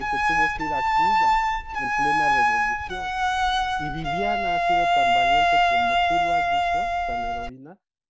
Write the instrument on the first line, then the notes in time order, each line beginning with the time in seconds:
violin
0.00 G#5
0.59 A5
1.74 G#5
2.88 F#5
4.03 F5